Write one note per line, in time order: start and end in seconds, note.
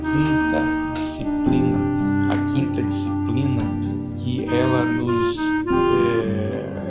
0.00 1.17 D#4
1.17 4.44 D4
4.44 5.04 D#4
5.04 5.34 F4
5.34 5.64 D#4
5.64 6.23 F4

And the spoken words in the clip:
quinta disciplina, a quinta disciplina que ela nos, é,